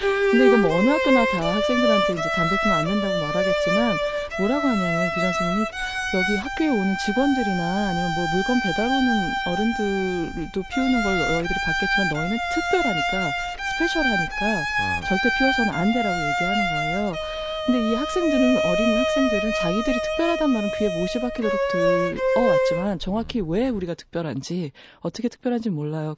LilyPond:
\new Staff \with { instrumentName = "violin" } { \time 4/4 \tempo 4 = 84 g'4 c''4 d''4 e''4 | d''2 e''2 | fis''4 g''2.~ | g''2. f''4 |
g''4 f''2 g''4 | gis''4 g''4 f''2 | dis''1~ | dis''2 cis''4 c''4 | }